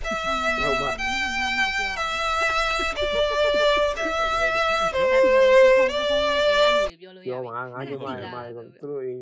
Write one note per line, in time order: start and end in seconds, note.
0.04 0.97 E5
0.97 1.96 G5
1.96 2.94 E5
2.96 3.94 D5
3.96 4.92 E5
4.92 5.88 C5
5.88 6.87 D5